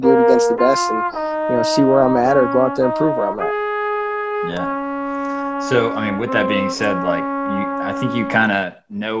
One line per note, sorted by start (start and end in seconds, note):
0.02 0.58 A#3
0.58 1.13 F4
1.13 2.24 D#4
2.24 2.80 C#4
2.80 3.37 D#4
3.39 4.52 G#4
4.55 6.24 C#4
6.24 6.76 C4
6.76 8.46 C#4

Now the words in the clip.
do it against the best and, you know, see where I'm at or go out there and prove where I'm at. Yeah. So, I mean, with that being said, like you, I think you kind of know